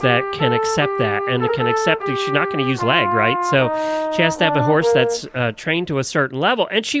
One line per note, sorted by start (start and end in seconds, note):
0.00 0.39 G4
0.39 0.79 A4
0.79 1.39 G4
1.39 1.47 A4
1.47 1.57 A#4
1.58 1.98 A4
1.99 2.79 G4
2.79 3.59 F4
3.59 4.38 D#4
4.38 4.78 D4
4.79 5.19 A#3